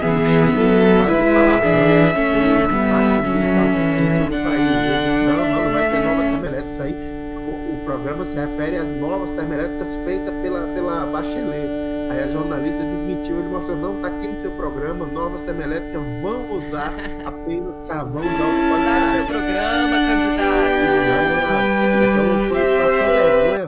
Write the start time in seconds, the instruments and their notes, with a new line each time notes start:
0.00 cello E3, viola B3, violin G#4 E5
0.53 cello F#3, violin A4
1.06 cello G#3, viola E4, violin B4
1.60 cello E3, viola D4, violin G#4
2.14 cello A3, viola C#4, violin A4
2.69 cello G3, viola B3
3.22 cello F#3, viola C#4
3.73 cello E3
4.29 cello D3, viola D4, violin F#5
5.36 cello A3, violin E5
5.90 viola C#4
6.42 cello D3, viola D4, violin F#5
18.21 cello C#4, viola E4, violin A5
19.27 viola D4, cello D4, violin F#5
20.37 cello B3, violin G4 G5
21.42 cello G3, viola G4, violin B4
22.49 cello C4, violin C5 E5
23.06 violin B4